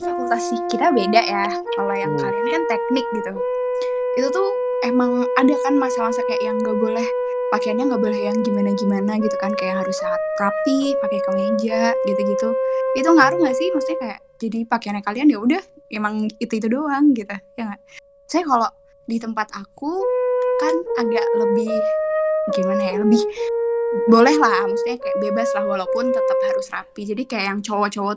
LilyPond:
\new Staff \with { instrumentName = "horn" } { \time 4/4 \tempo 4 = 72 f'2 ais'2 | b'1~ | b'2. cis''4 | dis''4 cis''4 c''2~ |
c''4 cis''2.~ | cis''1 | b'4 ais'4 dis''4 cis''8 gis'8 | ais'2 cis''4 c''4 | }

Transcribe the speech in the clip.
fakultas kita beda ya. Kalau yang Hmm. kalian kan teknik gitu. Itu tuh emang ada kan masa-masa kayak yang gak boleh pakaiannya nggak boleh yang gimana-gimana gitu kan kayak harus sangat rapi, pakai kemeja gitu-gitu. Itu ngaruh nggak sih? Maksudnya kayak jadi pakaiannya kalian ya udah emang itu itu doang gitu ya nggak? saya kalau di tempat aku kan agak lebih gimana ya lebih boleh lah maksudnya kayak bebas lah walaupun tetap harus rapi. Jadi kayak yang cowok-cowok